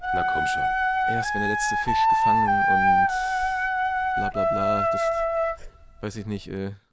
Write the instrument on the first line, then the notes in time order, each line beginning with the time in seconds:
flute
0.00 F#5
1.22 G#5
1.86 A5
2.46 G5
3.08 F#5
4.33 E5